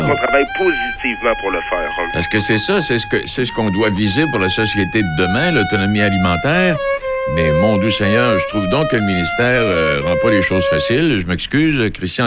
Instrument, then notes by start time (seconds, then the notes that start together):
violin
0.00 F5
0.47 G5
0.98 G#5
3.47 A#5
4.03 G#5
4.98 F#5
5.96 F5
6.50 D#5
6.75 C#5
7.00 C5
8.00 C#5
8.49 D#5
8.98 F5
9.53 D#5
9.72 C#5
10.00 C5
10.49 C#5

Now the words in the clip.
faut qu'on travaille positivement pour le faire. hein. Parce que c'est ça, c'est ce que c'est ce qu'on doit viser pour la société de demain, l'autonomie alimentaire? Mais mon doux Seigneur, je trouve donc que le ministère euh, rend pas les choses faciles. Je m'excuse, Christian,